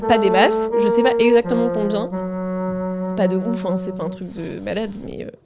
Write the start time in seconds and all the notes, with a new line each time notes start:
0.00 A3
0.69 A#3
1.44 F3
2.10 F#3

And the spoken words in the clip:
pas des masses, je sais pas exactement combien. Pas de ouf, hein, c'est pas un truc de malade, mais euh,